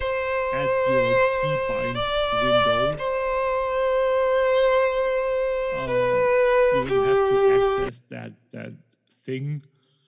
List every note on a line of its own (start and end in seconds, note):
0.00 1.94 C5
1.94 2.93 D5
2.98 5.87 C5
5.87 6.85 B4
6.89 7.87 G4